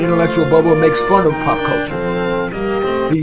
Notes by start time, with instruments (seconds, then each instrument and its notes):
0.00 double bass A3, cello F4, horn C5, oboe F5
0.62 double bass A#3, horn A#4, oboe D5
1.28 double bass D#3, cello D#4, oboe G5
1.58 cello D4
1.88 double bass F3, cello C4, horn A4, oboe F5
2.51 double bass G3, cello A#3, horn G4, oboe D#5
2.82 double bass A3, cello C4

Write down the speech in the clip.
intellectual bubble makes fun of pop culture. The